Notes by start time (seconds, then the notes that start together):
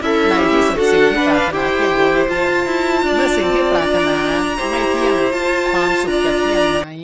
0.00 C#4 E4 A4 E5
0.36 G4
0.75 D4 F#4 A4 F#5
1.15 D4 B4
1.32 F5
1.51 E4 G4 C5 G5
2.27 F4 A5
2.65 E4
3.02 D4 D5
3.41 C4
3.80 D4 A#5
4.56 E4 G4 C5
5.30 F4 A5
6.06 D4 D5 A#5